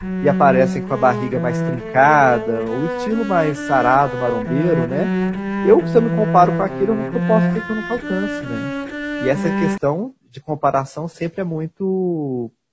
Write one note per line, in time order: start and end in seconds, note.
0.01 0.87 F#3
0.87 1.31 G#3
1.34 1.78 E3
1.79 2.67 A3
2.67 3.11 B3
3.11 3.54 C#4
3.54 3.99 D4
4.02 4.45 B3
4.45 4.89 E3
4.89 5.33 F#3
5.34 5.79 G3
5.80 6.66 E3
6.66 7.11 C3
7.11 7.55 F3
7.56 8.00 F4
8.01 8.43 D4
8.43 8.88 C#4
8.89 9.34 D4
9.34 9.78 G3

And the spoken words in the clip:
e aparecem com a barriga mais trincada, o estilo mais sarado, marombeiro, né? Eu, se eu me comparo com aquilo, eu nunca posso dizer que eu nunca alcance, né? E essa questão de comparação sempre é muito